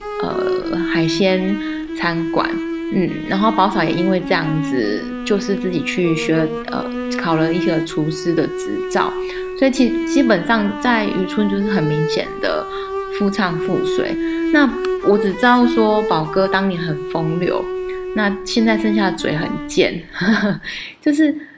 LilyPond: \new Staff \with { instrumentName = "viola" } { \time 4/4 \tempo 4 = 97 gis'8 fis'8 e'4 dis'4 e'4~ | e'4 dis'4 e'8. cis'4 b16~ | b4.~ b16 ais4 b4 e'16~ | e'8. fis'2. e'16~ |
e'8. d'2 a'4 g'16~ | g'4.~ g'16 fis'4 e'4 fis'16~ | fis'16 g'16 a'16 b'8 e'8 a'8 g'8. fis'4~ | fis'2 e'4 d'4 | }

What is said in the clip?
呃海鲜餐馆。嗯，然后宝嫂也因为这样子，就是自己去学呃考了一些厨师的执照，所以其基本上在渔村就是很明显的夫唱妇随。那我只知道说宝哥当年很风流，那现在剩下的嘴很贱，就是